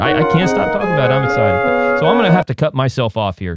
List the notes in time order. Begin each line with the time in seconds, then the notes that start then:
0.00 D#4 F#4 A#4 F#5
0.20 C#4 F4
0.41 C4 D#4 G#4
0.62 A#3 A#4
0.79 G#3 G#4 C5 G#5
1.02 F#5
1.22 C#4 C#5 F5
1.62 B3
2.02 A#3 C#4 F#5
2.26 D#4